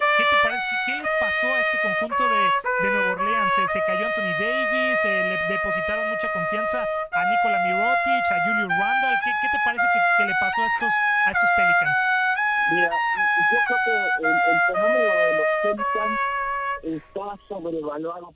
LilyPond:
\new Staff \with { instrumentName = "trumpet" } { \time 4/4 \tempo 4 = 114 d''4 fis''4 dis''2 | cis''4 b'4 cis''4 dis''4~ | dis''1~ | dis''4. f''2~ f''8~ |
f''8 g''4 gis''4 f''4 fis''8 | ais''8 gis''4 f''4 fis''4 gis''8~ | gis''8 ais''8 gis''4 fis''4 f''4 | dis''2 cis''2 | }